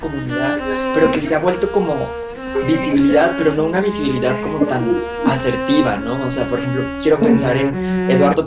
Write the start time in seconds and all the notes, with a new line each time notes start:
0.01 D#4
0.29 D4
0.59 C4
1.19 A#3
2.36 C4
2.98 C#4
3.56 G#3
4.75 A#3
5.35 C4
5.92 C#4
7.13 C#3
7.73 F#3